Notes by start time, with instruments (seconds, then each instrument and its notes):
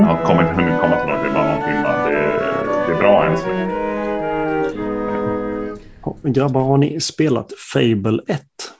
0.00 cello E3, horn B3, flute G#4, clarinet E5
0.52 cello B3, horn D4, flute B4, clarinet F#5
1.07 cello C#4, horn E4, clarinet E5
1.33 flute A4
1.60 horn D4, cello D4, clarinet F#5
1.84 cello B3, flute D5
2.12 cello G#3, flute B4, clarinet E5
2.39 cello A#3, horn C#4, flute C#5
2.63 cello B3, horn D4, clarinet D5
2.90 horn F#4, flute B4
3.15 horn G4, clarinet C#5
3.21 cello E3
3.42 cello F#3, horn F#4, flute A#4
3.56 horn E4
3.66 cello G#3, horn D#4, clarinet B4
3.95 flute G#4
4.19 cello D#3, clarinet A#4
4.45 flute G4
4.58 horn C#4
4.72 cello G#2, horn B3, flute D#4, clarinet G#4